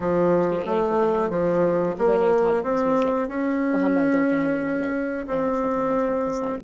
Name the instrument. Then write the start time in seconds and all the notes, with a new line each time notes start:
bassoon
0.00 F3
0.65 A3
1.29 F3
1.98 A#3
2.63 C4
3.28 C#4
5.27 C4